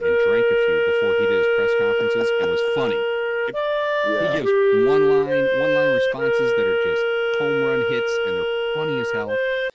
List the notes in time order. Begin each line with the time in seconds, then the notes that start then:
0.00 A#4
3.53 D5
4.42 G4
5.25 C5
6.17 A#4
9.26 C5